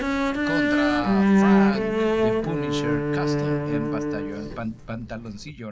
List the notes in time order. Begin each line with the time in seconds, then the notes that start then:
0.00 C#4
0.34 D4
1.04 G3
1.74 A3
2.43 D3